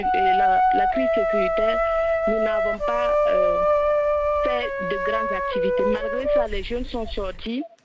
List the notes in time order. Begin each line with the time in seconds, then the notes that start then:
0.00 F#5
0.92 E5
2.79 D5
4.60 C#5
5.51 B4
5.99 C#5
6.23 D5